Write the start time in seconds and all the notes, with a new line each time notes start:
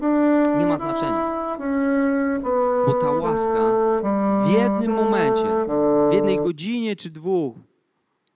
0.00 D4
0.79 E4
1.58 C#4
2.43 B3
3.22 A3
4.02 G3
4.85 A3
5.66 D3